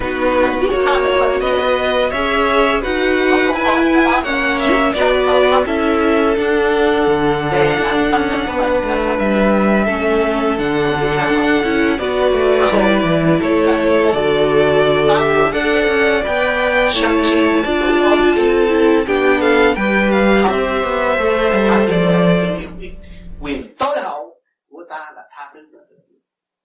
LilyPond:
<<
  \new Staff \with { instrumentName = "violin" } { \time 4/4 \tempo 4 = 85 b'4 cis''4 dis''4 e''4 | fis''4 gis''4 fis''8 e''8 d''4 | e''4 fis''2.~ | fis''4 e''2 fis''4~ |
fis''4 d''2 cis''4 | d''4. e''8 fis''4 g''4 | a''2. g''8 f''8 | g''8 f''8 e''2 d''4 | }
  \new Staff \with { instrumentName = "violin" } { \time 4/4 fis'2 b'4 cis''4 | b'2 cis''4 b'4 | a'1 | b'2 a'2~ |
a'4 b'2 a'4~ | a'2 d''2 | cis''4 d''4 a'4 g'8 a'8 | b'4 c''2. | }
  \new Staff \with { instrumentName = "viola" } { \time 4/4 dis'4 fis'2 gis'4 | fis'4 e'4 cis'4 fis'4 | e'4 d'2.~ | d'2 cis'4 d'4~ |
d'8 e'8 fis'4 e'2 | fis'4. g'8 a'4 b'4 | e'4 f'4. e'8 d'4 | g'2 a'2 | }
  \new Staff \with { instrumentName = "cello" } { \time 4/4 b4 ais4 b4 cis'4 | dis'4 e'4 ais4 b4 | cis'4 d'4 d4 d'8 cis'8 | b8 a8 g4 a4 d4 |
d'8 cis'8 b8 a8 g8 e8 a4 | d2 d'8 cis'8 b4 | a4 d'4 c'4 b4 | g4 c'8 b8 a8 g8 f4 | }
>>